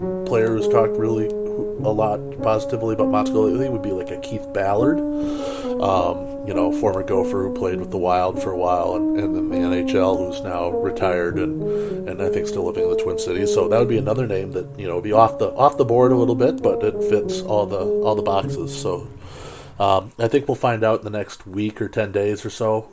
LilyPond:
\new Staff \with { instrumentName = "tuba" } { \time 4/4 \tempo 4 = 101 fis4 gis2 cis4 | cis'4 c'4 cis'2 | d'4 cis'8 b8 cis'4 d'8 cis'8 | b4 fis4 cis'4 dis'4 |
c'4 cis'4 ais8 fis8 dis8 gis8 | fis8 gis4 a4 gis4 cis8~ | cis4. cis'4. c'4 | ais8 gis8 fis4 gis4 cis4 | }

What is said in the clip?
player who's talked really a lot positively about Motzko lately would be like a Keith Ballard. Um, you know, former Gopher who played with the Wild for a while and, and in the NHL, who's now retired and and I think still living in the Twin Cities. So that would be another name that you know would be off the off the board a little bit, but it fits all the all the boxes. So um, I think we'll find out in the next week or ten days or so